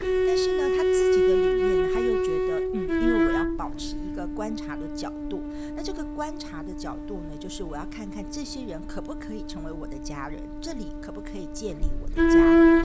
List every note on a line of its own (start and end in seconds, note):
0.02 2.87 F#4
2.87 3.57 E4
3.57 12.14 D4
12.17 12.84 E4